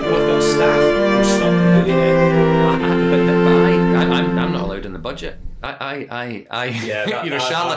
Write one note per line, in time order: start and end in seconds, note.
0.00 0.94 D3
0.00 0.95 A3
0.00 1.87 F4
0.00 1.85 D5
0.95 1.41 G3
0.95 1.87 A#3
1.42 1.85 F3
1.85 2.77 E3
1.85 4.63 C4
1.85 2.78 G4
1.85 2.33 C5
2.33 2.79 A#4
2.78 4.66 F3
2.78 4.63 F4
2.78 4.64 A4